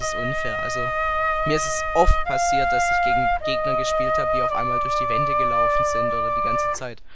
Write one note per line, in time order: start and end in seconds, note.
0.00 2.25 D#5
2.25 3.38 F5
3.40 4.49 D#5
4.49 6.76 D5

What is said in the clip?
ist unfair. Also mir ist es oft passiert, dass ich gegen Gegner gespielt habe, die auf einmal durch die Wände gelaufen sind oder die ganze Zeit